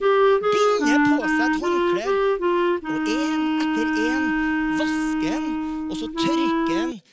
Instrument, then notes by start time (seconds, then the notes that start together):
clarinet
0.00 G4
0.40 G#4
0.79 D4
1.19 D#4
1.59 F4
2.03 G4
2.38 F4
2.82 D#4
6.12 E4